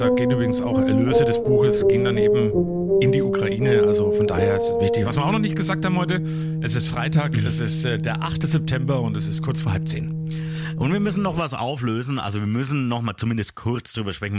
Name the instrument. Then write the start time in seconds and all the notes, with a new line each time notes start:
tuba
0.00 B3
0.71 C4
1.10 A#3
1.43 G#3
1.80 G3
2.14 G#3
2.54 F3
2.87 G3
3.59 G#3
4.36 A#3
5.05 D#3